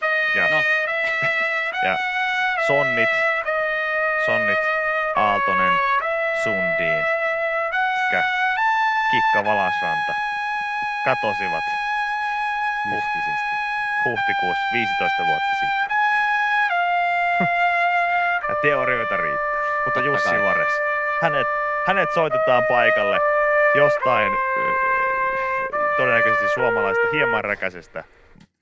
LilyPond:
\new Staff \with { instrumentName = "trumpet" } { \time 4/4 \tempo 4 = 70 dis''4 e''4 fis''4 e''4 | dis''2 cis''4 e''4~ | e''4 fis''4 a''4 gis''4~ | gis''1~ |
gis''8 g''2 gis''4 f''8~ | f''4. d''2~ d''8~ | d''2 dis''4 d''4 | c''2 d''4 ais'4 | }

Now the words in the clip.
Ja No, Sonnit, Sonnit, Aaltonen, Sundiin sekä Kikka Valasranta katosivat mystisesti. huhtikuussa 15 vuotta sitten. Ja teorioita riittää. Mutta Totta Jussi kai. Vares, hänet, hänet soitetaan paikalle jostain todennäköisesti suomalaista hieman räkäisestä